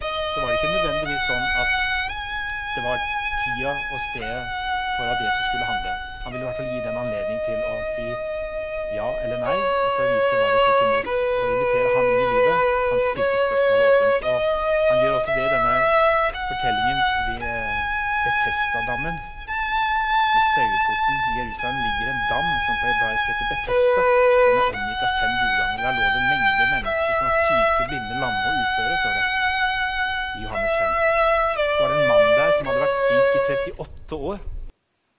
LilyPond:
\new Staff \with { instrumentName = "violin" } { \time 4/4 \tempo 4 = 57 dis''4 fis''4 gis''2 | fis''2 dis''2~ | dis''4 cis''4. b'4.~ | b'8 cis''4 dis''4 e''4 fis''8~ |
fis''8 gis''2 a''4.~ | a''8 gis''2 b'4 fis''8~ | fis''8 g''4 e''4 fis''4.~ | fis''4 e''4 d''4 cis''4 | }